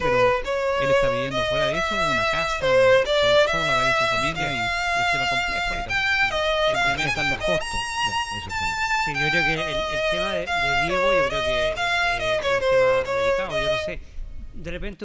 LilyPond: \new Staff \with { instrumentName = "violin" } { \time 4/4 \tempo 4 = 138 b'4 cis''2 dis''4 | e''2 c''4 d''4 | e''2 f''2~ | f''4. g''4 dis''4 f''8 |
g''16 gis''16 g''8 dis''8 ais''2 a''8~ | a''4 g''4 dis''2 | f''4 cis''4 dis''4 f''4 | dis''8 cis''8 c''4 cis''4 dis''4 | }